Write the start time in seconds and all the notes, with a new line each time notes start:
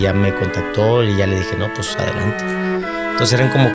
0.00 B3 D4 F#4 B4
0.48 G#4
0.90 A3 E4 A4 C#5
1.86 G#3 F#4 D#5
2.35 F#3
2.81 G#3 E4 B4 E5
3.29 D#4 G#5